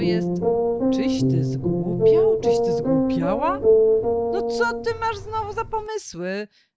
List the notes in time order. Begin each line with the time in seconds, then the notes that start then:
0.00 F3
0.41 A#3
0.79 C4
1.19 C3
1.63 F3
1.99 A3
2.43 A#3
2.84 C4
3.20 C#4
3.62 A3
4.02 A#3